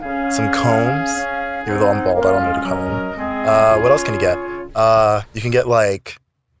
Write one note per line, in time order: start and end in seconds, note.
0.00 1.13 C#3
0.00 1.64 C#4
0.00 2.16 G#4
0.00 1.64 F5
1.13 1.63 C#4
1.64 2.13 C4
1.64 2.14 D#4
1.64 2.11 F#5
2.11 2.39 A#3
2.11 3.14 C#4
2.11 2.62 F5
2.19 2.67 F4
2.39 2.63 G#3
2.63 3.14 F#3
2.63 3.17 A#4
2.63 3.67 D#5
3.14 3.67 G#3
3.14 3.64 C4
3.14 4.68 G#4
3.67 4.69 C#3
3.67 4.70 F4
3.67 4.68 C#5